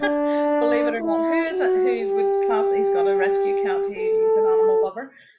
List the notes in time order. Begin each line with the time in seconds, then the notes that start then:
0.00 D4
0.98 E4
1.50 F#4
1.97 G4
3.95 A4